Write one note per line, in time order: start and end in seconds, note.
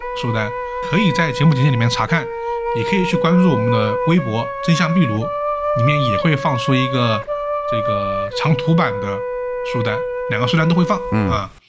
0.00 2.06 B4
2.07 3.11 A#4
3.11 4.14 B4
4.16 5.19 C#5
5.20 6.20 D5
6.20 7.24 C#5
7.26 8.29 D5
8.30 11.39 B4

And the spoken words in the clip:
书单，可以在节目简介里面查看，也可以去关注我们的微博真相壁炉，里面也会放出一个这个长图版的书单，两个书单都会放、啊，